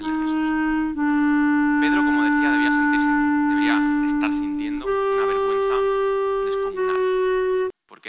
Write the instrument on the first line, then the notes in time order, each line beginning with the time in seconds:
clarinet
0.00 D#4
0.94 D4
4.83 G4
6.73 F#4